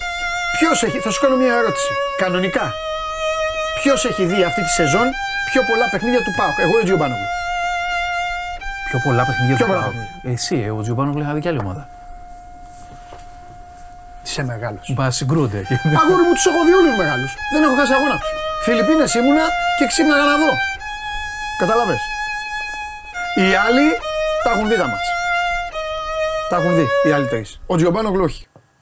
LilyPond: \new Staff \with { instrumentName = "violin" } { \time 4/4 \tempo 4 = 70 f''4 cis''2 dis''4~ | dis''4 f''4 g''4 gis''4 | f''2 g''2 | f''1~ |
f''2~ f''16 g''4.~ g''16~ | g''16 gis''4 dis''4 f''4 g''8.~ | g''16 gis''2~ gis''8. f''4 | dis''8 f''16 fis''16 f''4 dis''4 cis''4 | }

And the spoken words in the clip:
Ποιος έχει, θα σου κάνω μια ερώτηση. Κανονικά. Ποιος έχει δει αυτή τη σεζόν πιο πολλά παιχνίδια του Πάοκ. Εγώ ή ο Τζιομπάνογλου. Πιο πολλά παιχνίδια πιο του πολλά Πάοκ. παιχνίδια. Εσύ, ο Τζιομπάνογλου είχα δει και άλλη ομάδα. Είσαι μεγάλος. Μπα συγκρούνται. Αγόρι μου τους έχω δει όλους μεγάλους. Δεν έχω χάσει αγώνα τους. Φιλιππίνες ήμουνα και ξύπναγα να δω. Καταλαβέ. Οι άλλοι τα έχουν δει τα μάτς. Τα έχουν δει οι άλλοι τρεις. Ο Τζιομπάνογλου όχι.